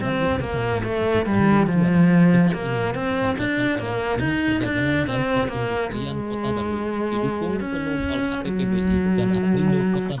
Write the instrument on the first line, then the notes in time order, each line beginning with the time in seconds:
cello
0.00 C4
0.39 A#3
0.83 A3
1.26 G3
1.66 F3
2.53 A#3
2.94 C4
3.38 D4
3.79 A#3
4.19 D#4
4.64 D4
5.06 C4
5.48 A#3
5.92 G#3
7.59 C#4
8.45 F#3